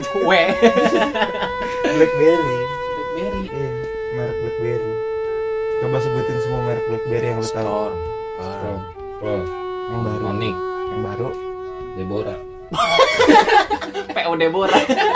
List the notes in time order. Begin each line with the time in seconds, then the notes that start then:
0.00 C#5
1.12 B4
3.47 A4
8.93 G4
9.22 F#4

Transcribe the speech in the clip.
w Blackberry Blackberry. iya merek Blackberry coba sebutin semua merek Blackberry yang lu tahu storm Pearl. Pearl. yang baru Onyx. yang baru Deborah. PO Deborah